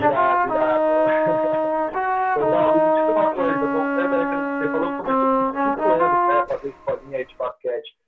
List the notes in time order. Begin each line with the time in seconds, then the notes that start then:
0.00 D4
0.15 F4
0.48 D#4
1.94 F#4
2.40 D#4
3.36 C#4
5.06 C4
5.53 C#4
5.78 D#4
5.99 F4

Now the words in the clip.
Irado, irado. Ô, Balbi, me diz uma coisa, voltando aí, você falou que começou com 5 anos, né, fazer escolinha aí de basquete.